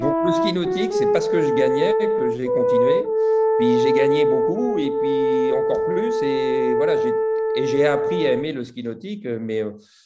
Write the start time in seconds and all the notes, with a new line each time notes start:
0.00 E4
0.62 F#4
0.90 G#4
1.18 A4
2.44 B4
3.04 A4
4.55 G#4
4.83 A4